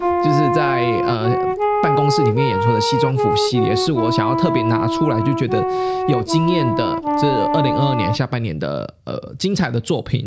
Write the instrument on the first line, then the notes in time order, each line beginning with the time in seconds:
saxophone
0.00 F4
1.18 F#4
1.55 G#4
2.34 A#4
3.13 G#4
3.50 F#4
3.90 E4
5.45 F#4
6.24 E4
7.00 D4